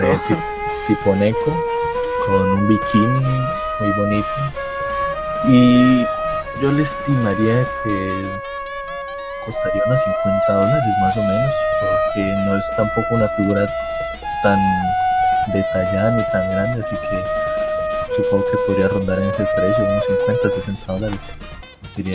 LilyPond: \new Staff \with { instrumentName = "flute" } { \time 4/4 \tempo 4 = 93 gis'2 ais'4 b'4 | cis''4 dis''2 cis''4 | dis''2 cis''2~ | cis''2~ cis''8. dis''4 e''16~ |
e''8. fis''8 e''8 dis''4 e''4~ e''16~ | e''2 gis''4 fis''4 | e''2 dis''2 | b'4. cis''8 dis''4 b'4 | }